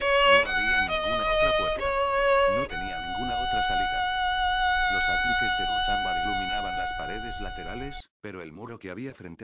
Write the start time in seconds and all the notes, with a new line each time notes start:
0.00 C#5
0.45 F#5
0.88 D#5
1.79 C#5
2.69 F#5